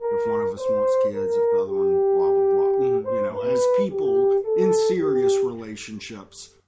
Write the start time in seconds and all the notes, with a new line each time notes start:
0.00 A#4
0.57 C5
1.13 A#4
1.67 G4
3.04 C5
3.34 B4
3.89 G4
4.44 A4
4.98 G4